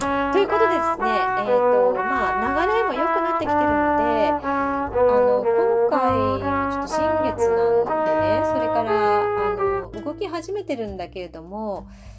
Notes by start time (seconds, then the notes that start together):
0.00 C#4
0.49 E4
1.00 F#4
1.46 B3
1.95 F#4
2.95 E4
3.46 D4
4.42 C#4
4.93 B3
5.42 A#3
5.91 C4
6.40 C#4
6.91 D#4
7.36 A#3
7.88 D#4
8.87 G#4
9.58 G4